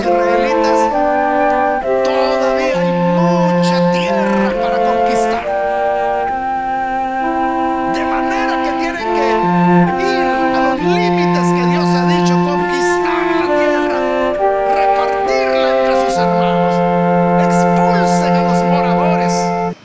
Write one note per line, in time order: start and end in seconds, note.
0.00 0.91 A3
0.00 0.45 F4
0.00 0.90 C5
0.00 0.47 F5
0.47 0.89 E4
0.47 0.93 A5
0.89 1.80 B3
0.89 1.78 D4
0.89 1.80 D5
0.89 1.82 G5
1.82 2.73 C4
1.82 2.70 G4
1.82 5.40 C5
1.82 2.71 E5
2.70 4.05 F3
2.70 7.17 F4
2.70 4.52 A5
4.05 4.50 G3
4.52 5.38 A3
4.52 5.41 F5
5.38 6.27 A#3
5.38 6.30 D5
5.38 8.99 G5
6.29 8.97 C4
6.29 13.46 C5
7.17 8.96 E4
8.98 9.42 A3
8.98 10.33 F4
8.98 9.85 A5
9.42 9.87 F3
9.85 10.79 C4
9.85 10.75 G5
10.33 10.78 E4
10.76 12.59 F3
10.76 14.35 F4
10.76 14.35 A5
12.60 13.00 F4
13.00 13.45 E4
13.46 13.90 D4
13.46 15.25 D5
13.90 14.35 C4
14.35 15.24 A#3
14.35 16.14 G4
14.35 15.26 G5
15.25 16.15 C4
15.25 19.73 C5
15.25 15.91 E5
15.91 19.71 F5
16.14 19.73 F3
16.14 19.72 A4